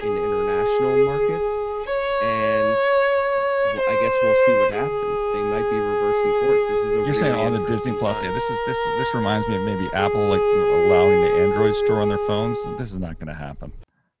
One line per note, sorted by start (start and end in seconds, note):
0.00 1.86 G#4
1.86 3.76 C#5
3.76 4.71 C5
4.72 8.05 G#4
8.06 9.95 A#4
9.95 12.81 G#4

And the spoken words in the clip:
in international markets, and well, I guess we'll see what happens. They might be reversing course. This is a you're really saying on the Disney interesting Plus. time. Yeah, this is this this reminds me of maybe Apple like allowing the Android store on their phones. This is not going to happen.